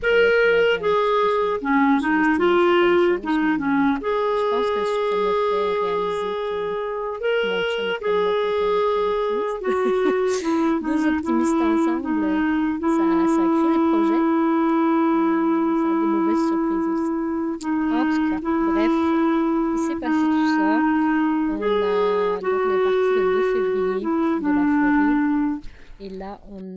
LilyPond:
\new Staff \with { instrumentName = "clarinet" } { \time 4/4 \tempo 4 = 75 ais'4 gis'4 cis'8 dis'8 f'4 | dis'8 cis'8 gis'2.~ | gis'4 ais'4 gis'2 | fis'4 e'8 dis'8 e'4 dis'4 |
e'1~ | e'2 dis'4 e'4~ | e'4 dis'2 gis'4 | fis'2 e'8 d'4. | }